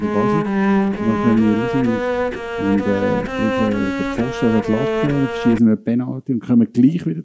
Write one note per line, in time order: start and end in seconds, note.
0.00 0.45 G#3
0.45 0.92 G3
0.96 1.38 G#3
1.38 1.84 A#3
1.85 2.31 B3
2.34 2.78 A#3
2.78 3.25 B3
3.26 3.71 C4
3.71 4.18 C#4
4.20 4.63 A#3
4.63 5.10 A3
5.10 5.57 A#3